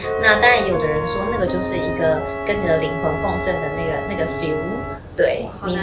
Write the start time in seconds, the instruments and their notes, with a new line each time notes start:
0.00 tuba A3, trombone F#4, horn C5, trumpet D#5
0.69 tuba A#3, trombone F4, horn A#4, trumpet C#5
1.44 tuba C4, trombone D#4, horn G#4, trumpet D#5
2.15 tuba C#4, trombone C#4, trumpet E5
4.31 tuba C#3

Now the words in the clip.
那当然，有的人说那个就是一个跟你的灵魂共振的那个那个 feel。对好你呢？